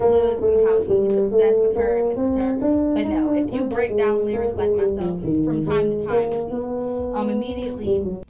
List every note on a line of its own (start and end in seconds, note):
0.00 0.40 A#3
0.40 0.84 A3
0.88 1.31 G3
1.31 1.75 A3
1.75 2.16 A#3
2.16 2.59 C4
2.61 3.04 D4
3.04 3.25 D#4
3.25 3.47 D4
3.52 3.71 C4
3.71 3.88 A#3
3.88 4.32 G#3
4.33 4.55 A#3
4.56 4.77 G#3
4.77 4.99 G3
4.99 5.21 F3
5.23 5.66 D#3
5.66 6.09 G#3
6.09 6.50 A#3
6.50 7.80 B3
7.85 8.04 G3
8.04 8.23 F#3